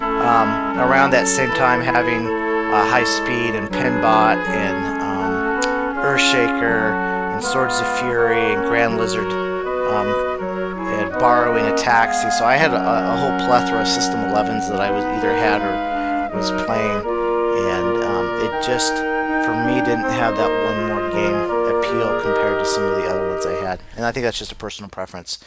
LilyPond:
<<
  \new Staff \with { instrumentName = "flute" } { \time 4/4 \tempo 4 = 81 a'2 b'4 cis''4~ | cis''4 b'4 a'2 | gis'4 a'4 b'4 cis''4~ | cis''4 dis''4 cis''4 dis''4 |
f''4 fis''2.~ | fis''4 f''4 dis''4 d''4~ | d''4 g''2~ g''16 dis''8.~ | dis''4 d''4 dis''2 | }
  \new Staff \with { instrumentName = "oboe" } { \time 4/4 e'4 fis'8 a'4 gis'8 a'4~ | a'4 gis'2 fis'4 | f'4 fis'4 f'4 fis'4 | ais'4 b'4 ais'8 gis'8 fis'4 |
gis'4 ais'2. | b'2 ais'8 b'8 ais'4~ | ais'2. c''4~ | c''8 ais'16 gis'16 ais'2. | }
  \new Staff \with { instrumentName = "clarinet" } { \time 4/4 cis'2 e'2~ | e'4 d'4 cis'2~ | cis'2 b4 ais8 cis'8 | fis'2~ fis'8 e'8 dis'8 cis'8 |
b4 cis'2. | dis'4. d'8 dis'8 gis'8 f'4~ | f'4 dis'2. | f'4. g'16 gis'16 g'2 | }
  \new Staff \with { instrumentName = "bassoon" } { \time 4/4 a8 gis8 fis4 e4 a4 | gis4 fis8 f8 fis8 gis8 a8 b8 | cis'4 fis4 gis4 ais4 | fis4 b4 fis4 b8 ais8 |
gis4 fis2. | b8 ais8 gis4 fis8 gis8 ais4 | ais,4 dis4 dis'8 d'8 c'8 ais8 | gis8 f8 ais8 ais,8 dis2 | }
>>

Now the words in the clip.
um, around that same time having uh, high speed and Pinbot and um, Earthshaker and Swords of Fury and Grand Lizard um, and borrowing a taxi. So I had a, a, whole plethora of System 11s that I was either had or was playing, and um, it just for me didn't have that one more game appeal compared to some of the other ones I had, and I think that's just a personal preference.